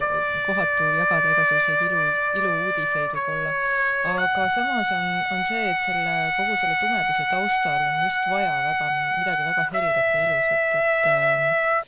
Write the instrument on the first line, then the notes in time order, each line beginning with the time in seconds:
trumpet
0.00 D5
3.14 C#5
4.17 F#5
9.73 E5